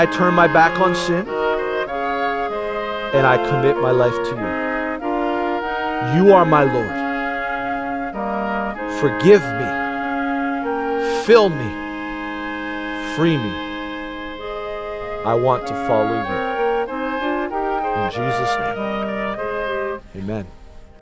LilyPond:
<<
  \new Staff \with { instrumentName = "flute" } { \time 4/4 \tempo 4 = 96 c''4 cis''4 dis''4 f''4 | dis''4 f''4 cis''4 dis''4 | f''4 fis''4 gis''4 f''4~ | f''4 dis''4 c''4 f''4~ |
f''4 g''4 gis''2~ | gis''2. dis''4~ | dis''4 f''4 g''4 gis''4 | g''4 f''4 dis''2 | }
  \new Staff \with { instrumentName = "oboe" } { \time 4/4 gis'2 ais'8 c''8 cis''4 | c''2 ais'4 gis'4 | ais'2 gis'2~ | gis'4 ais'4 gis'2~ |
gis'4 ais'4 c''2~ | c''1~ | c''4 cis''2 c''4 | ais'8 c''8 d''4 dis''8 d''8 c''4 | }
  \new Staff \with { instrumentName = "clarinet" } { \time 4/4 dis'4 f'4 fis'4 gis'4~ | gis'4 f'2 dis'4 | f'4 dis'2 cis'4~ | cis'4 ais4 dis'4 cis'4~ |
cis'2 dis'2~ | dis'2. gis'4~ | gis'2 ais'4 dis'8 f'8 | g'8 gis'8 ais'2 gis'8 g'8 | }
  \new Staff \with { instrumentName = "bassoon" } { \time 4/4 gis4 f4 dis4 cis4 | gis4 a4 ais4 c'4 | d'4 dis'4 c'4 cis'4~ | cis'4 g4 gis4 cis4 |
cis'4 ais4 gis2~ | gis1~ | gis4 cis'4 c'8 ais8 c'8 d'8 | dis'4 gis4 g4 gis4 | }
>>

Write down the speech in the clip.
I turn my back on sin and I commit my life to you. You are my Lord. Forgive me, fill me, free me. I want to follow you. In Jesus' name. Amen.